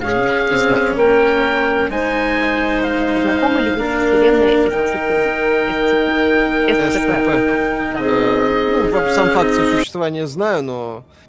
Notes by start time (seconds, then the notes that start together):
0.00 C#4 G#4 F5
0.49 C4
0.96 A#3 A#4 G5
1.89 G#3 D#4 C5 G#5
2.82 F5
3.77 A#3 D4 A#4
4.70 D#3 D#4 G5
7.95 C4 G#4 D#5
8.92 C#4 F5
9.38 C4 D#4 D#5